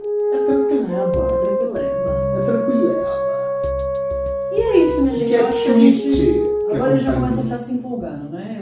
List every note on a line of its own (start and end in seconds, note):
0.00 0.85 G#4
0.88 1.72 C5
1.72 4.64 C#5
4.64 5.07 B4
5.09 5.94 A#4
5.95 6.78 G#4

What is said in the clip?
é tranquileba. É tranquileba. É tranquileba. E é isso, minha gente. Que Eu é acho a gente... tweet. Agora eu já que é começo a ficar se empolgando, né?